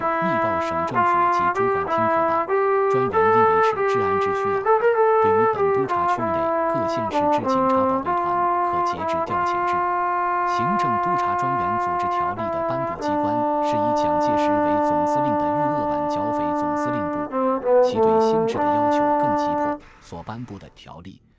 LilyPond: \new Staff \with { instrumentName = "trombone" } { \time 4/4 \tempo 4 = 97 e'4. f'4 g'8 e'4 | g'4 a'4 g'4. a'16 ais'16 | a'4 g'8 f'8 e'4. d'8 | c'4 f'4. e'8 f'4~ |
f'1 | e'4 d'2.~ | d'1 | c'8 b8 a4 d'2 | }